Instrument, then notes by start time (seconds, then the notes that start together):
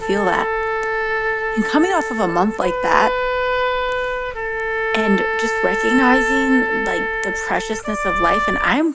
oboe
0.00 A4
2.61 B4
4.34 A4
7.83 D5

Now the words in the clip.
feel that. And coming off of a month like that, and just recognizing like the preciousness of life and i'm